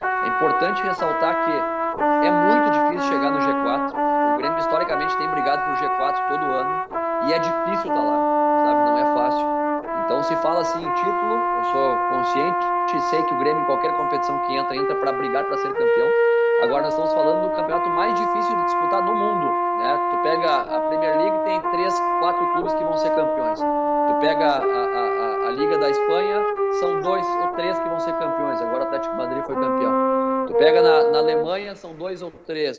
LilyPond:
\new Staff \with { instrumentName = "trombone" } { \time 4/4 \tempo 4 = 61 fis'4 e'4 d'4 cis'4 | d'8 e'8 fis'2 e'4 | d'2 e'4 f'4~ | f'2. g'4 |
ais'4 dis'4 f'2~ | f'4 dis'4 f'4 dis'4 | d'4 g'4 gis'4 g'8 f'8 | e'2 c'4 ais4 | }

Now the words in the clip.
É importante ressaltar que é muito difícil chegar no G4. O Grêmio historicamente tem brigado por G4 todo ano e é difícil estar tá lá, sabe? Não é fácil. Então, se fala assim o título, eu sou consciente, sei que o Grêmio, em qualquer competição que entra, entra para brigar para ser campeão. Agora nós estamos falando do campeonato mais difícil de disputar no mundo, né? Tu pega a Premier League, tem três, quatro clubes que vão ser campeões. Tu pega a, a, a Liga da Espanha, são dois ou três que vão ser campeões. Agora o Atlético Madrid foi campeão. Tu pega na, na Alemanha, são dois ou três.